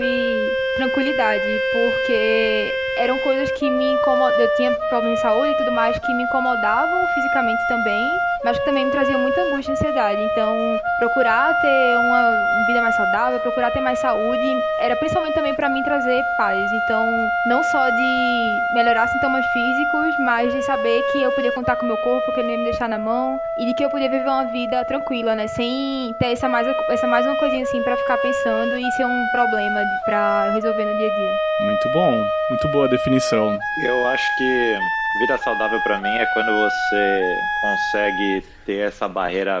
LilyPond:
\new Staff \with { instrumentName = "clarinet" } { \time 4/4 \tempo 4 = 50 c''2. d''4 | dis''4 f''2 cis''4 | dis''4 f''2 dis''4~ | dis''4 f''2.~ |
f''4 cis''4 dis''4 e''4~ | e''2 dis''4 cis''4 | fis''4 e''8 dis''2~ dis''8 | gis''4 a''8 gis''8 fis''4 gis''4 | }